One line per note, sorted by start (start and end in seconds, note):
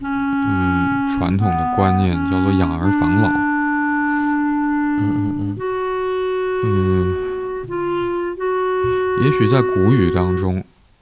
0.00 1.37 C#4
1.37 2.07 B3
2.09 2.78 C#4
2.78 5.56 D4
5.56 7.66 F#4
7.68 8.36 F4
8.36 10.46 F#4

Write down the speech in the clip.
嗯，传统的观念叫做养儿防老。嗯嗯嗯。嗯，也许在古语当中，